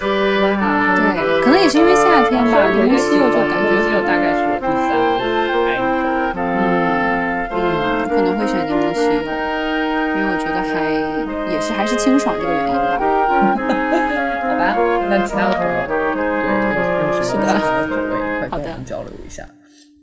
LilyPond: <<
  \new Staff \with { instrumentName = "flute" } { \time 4/4 \tempo 4 = 104 d''2 e''4 f''4 | e''4 d''2 f''4 | g''4 a''8 g''4. f''4~ | f''1 |
g''2.~ g''8 dis''8~ | dis''4. f''4 g''4 gis''8~ | gis''8 f''2 dis''8. cis''8. | c''4 d''4 dis''4 c''4 | }
  \new Staff \with { instrumentName = "oboe" } { \time 4/4 b'4 a'4 b'8 cis''8 d''4 | cis''4 a'2. | c''2~ c''8 ais'8 a'4~ | a'4 c''4 ais'2~ |
ais'2.~ ais'8 c''8~ | c''4. cis''8 c''8 ais'4 gis'8~ | gis'4. cis''8 c''8 ais'8 gis'8 g'8 | gis'2 ais'4. gis'8 | }
  \new Staff \with { instrumentName = "clarinet" } { \time 4/4 g'4 d'4 g'4 a'4~ | a'8 g'8 f'2. | e'4 f'4 e'4 c'4~ | c'4 f'8 dis'8 d'8 dis'8 f'8 d'8 |
dis'1~ | dis'8 gis'2 g'8 f'8 dis'8~ | dis'8 cis'8 dis'8 f'4 ais4 dis'8~ | dis'4 f'4 dis'2 | }
  \new Staff \with { instrumentName = "bassoon" } { \time 4/4 g4. fis8 e4 d4 | a,4 d2 d'4 | c'8 ais8 a8 ais8 c'4 f4~ | f4 a4 ais8 c'8 d'8 ais8 |
dis'2~ dis'8 dis4 gis8~ | gis4. cis'4 dis'8 cis'8 c'8~ | c'8 cis'8 c'8 ais8 gis8 g8 f8 dis8 | gis8 g8 f4 g8 dis8 gis4 | }
>>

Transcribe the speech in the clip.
哇，对，可能也是因为夏天吧，柠檬西柚就感觉。柠檬西柚大概是我第三个爱的口味。嗯嗯，我可能会选柠檬西柚，因为我觉得还也是还是清爽这个原因吧。好吧，那其他的朋友对有有什么喜欢的口味，快跟我们交流一下。